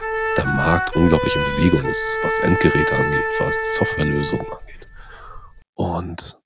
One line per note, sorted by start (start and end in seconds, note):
0.00 0.43 A4
0.43 0.89 F#4
0.92 1.83 B4
1.83 4.59 A4